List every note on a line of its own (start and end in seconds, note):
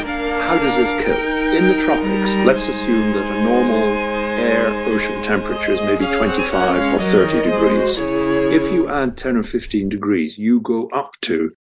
0.00 0.99 A#3
0.00 1.03 D4
0.00 2.51 A#4
0.07 1.02 F5
1.02 2.02 D#4
1.02 5.50 D#4
1.02 2.01 G5
2.02 2.51 G3
2.02 2.52 A#5
2.52 5.99 G#3
2.52 5.99 C5
2.52 5.49 G#5
5.49 6.49 G#4
5.49 5.98 D#5
5.99 6.24 C#4
5.99 7.46 C#5
5.99 6.26 F5
6.25 6.49 C4
6.25 6.38 F#5
6.38 6.50 G#5
6.49 6.74 A#3
6.49 7.00 C#4
6.49 6.74 F#5
6.74 6.99 G#3
6.74 6.97 F5
6.97 7.22 F#3
6.97 7.47 A#4
6.97 7.95 D#5
7.22 7.44 D#3
7.44 7.93 G#3
7.44 7.72 G#4
7.44 7.95 C5
7.75 7.96 F#4
7.95 8.98 C#3
7.95 8.95 E4
7.95 8.94 G#4
7.95 8.94 C#5